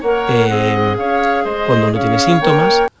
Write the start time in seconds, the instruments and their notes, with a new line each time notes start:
0.00 bassoon A#3, clarinet A#4, oboe C#5, flute F#5
0.48 bassoon C4, clarinet G#4, oboe D#5
0.97 bassoon C#4, oboe C#5, flute F5
1.44 bassoon G#3, oboe C5, flute D#5
1.92 bassoon C#4, oboe C#5, flute F5
2.40 bassoon A#3, clarinet A#4, flute G5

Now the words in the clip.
Em, cuando uno tiene síntomas,